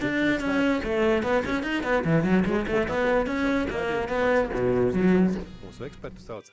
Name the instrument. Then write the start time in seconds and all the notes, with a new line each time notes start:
cello
0.00 D4
0.40 C#4
0.83 A3
1.22 B3
1.45 C#4
1.63 D#4
1.83 B3
2.04 E3
2.23 F#3
2.45 G#3
2.67 A3
2.87 B3
3.26 C#4
3.69 A#3
4.08 B3
4.53 B2
4.93 F#3